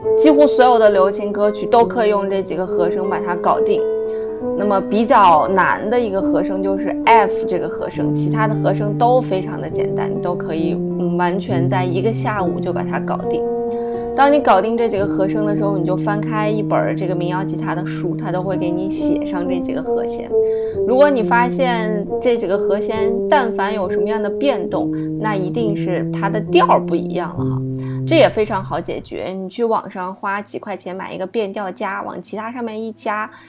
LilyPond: \new Staff \with { instrumentName = "tuba" } { \time 4/4 \tempo 4 = 68 a4 gis4 fis4 gis4 | a4 b4 cis'4 d'4 | a4 d2 g4 | f4 c4 f4 ais4~ |
ais4 dis2.~ | dis4 dis'8 d'8 c'8 ais8 a8 g8 | f4 ais8 gis8 g4 gis4 | dis4 e4 f4 c4 | }